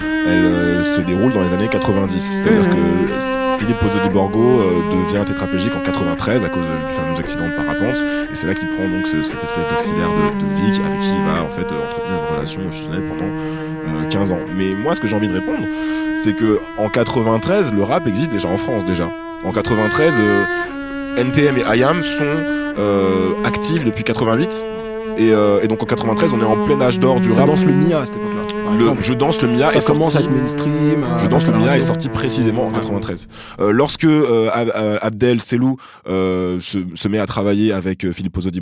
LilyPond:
\new Staff \with { instrumentName = "cello" } { \time 4/4 \tempo 4 = 58 dis'8 d'8 c'4 g4 c'8 ais8 | gis4 cis'4 c'4 d'4 | dis'4 ais8 gis8 g4 ais4 | dis2 dis'2 |
e'2. f'4 | cis'4 d'4 gis4 a4~ | a4 gis4 fis4 gis4 | a4 d4 e4 a,4 | }